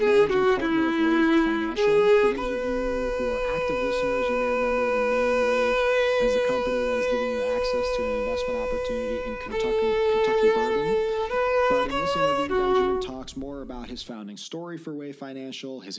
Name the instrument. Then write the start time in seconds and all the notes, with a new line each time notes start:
violin
0.00 G#4
0.29 F#4
0.60 E4
1.75 G#4
2.36 B4
9.51 A4
11.29 B4
11.90 C#5
12.48 F#4